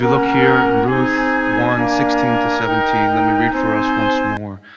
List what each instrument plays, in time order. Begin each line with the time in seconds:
0.00 bassoon A#3, clarinet C#4, oboe A#4, flute F#5
0.86 bassoon C4, clarinet D#4, oboe G#4, flute G#5
1.73 clarinet A#3, bassoon D4, oboe A#4
2.63 clarinet D#4, bassoon D#4, flute G5
3.52 bassoon C4, oboe C5, flute G#5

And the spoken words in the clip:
you look here in Ruth 1 16 to 17, let me read for us once more